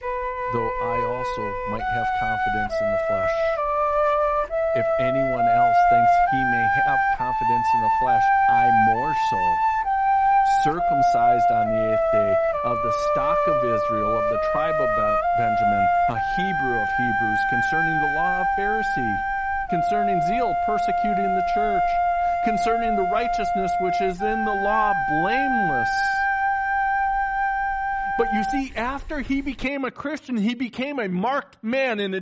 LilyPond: \new Staff \with { instrumentName = "flute" } { \time 4/4 \tempo 4 = 67 b'2 fis''4 e''4 | d''4 e''4 f''4 g''4 | a''4 g''4 a''4 g''4 | f''4 e''4 d''2 |
dis''4 f''4 g''2~ | g''2 f''2~ | f''2. g''4~ | g''1 | }